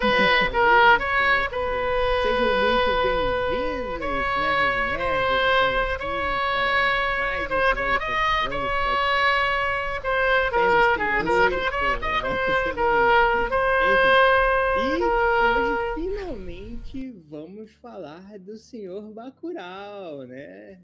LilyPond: \new Staff \with { instrumentName = "oboe" } { \time 4/4 \tempo 4 = 120 b'4 ais'4 cis''4 b'4~ | b'1 | cis''2 c''2 | cis''2. c''8 cis''8 |
dis''4 cis''2. | c''4 ais'4 gis'8 ais'8 c''8 cis''8 | dis''8 c''4 ais'4. c''4~ | c''2 ais'2 | }